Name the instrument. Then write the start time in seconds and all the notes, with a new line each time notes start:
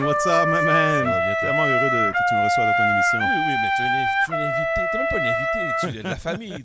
trumpet
0.00 D5
1.04 E5
2.13 F5
3.19 G5
4.31 E5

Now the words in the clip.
What's up, my man? Ça va bien, toi? Tellement heureux de, que tu me reçois dans ton émission. Oui, oui, mais tu es, un, tu es un invité. Tu n'es même pas un invité. Tu es de la famille.